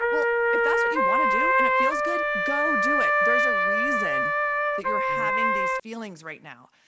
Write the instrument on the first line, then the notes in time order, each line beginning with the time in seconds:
trumpet
0.00 A#4
0.95 C5
1.91 D5
4.84 C5